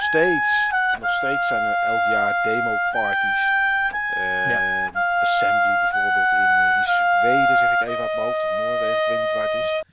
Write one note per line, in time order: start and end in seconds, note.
0.00 0.71 G#5
0.71 0.96 F#5
1.02 2.93 F5
2.93 3.91 G5
3.91 4.90 G#5
4.94 5.92 F5
5.92 6.87 F#5
6.87 7.85 F5
7.86 9.82 D#5